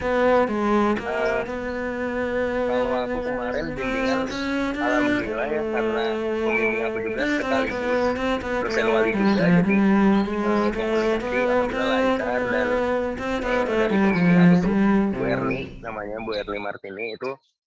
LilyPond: \new Staff \with { instrumentName = "cello" } { \time 4/4 \tempo 4 = 123 b4 gis4 ais4 b4~ | b2.~ b8. c'16~ | c'8. cis'4 d'4 a4~ a16~ | a2~ a8. d'8 c'8 b16~ |
b8. c'8 b8 a4 g8 f8 g16~ | g4 gis4 a4 b4 | c'4 b2 c'8 b8 | a8 g8 f4 g4 c4 | }